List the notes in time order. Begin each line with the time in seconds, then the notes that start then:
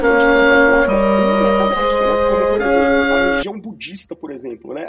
0.00 A#3 C#4 C#5 F5
0.86 G3 A#4 D#5
1.74 G#3 G#4 C5
2.58 C#4 C#5 F5